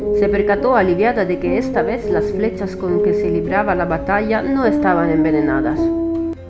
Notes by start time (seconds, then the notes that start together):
0.00 G#3
0.57 C#4
1.44 C4
1.73 A#3
2.02 G#3
2.30 F#3
2.88 G#3
3.47 C#4
4.63 D4
5.17 D#4
5.76 E4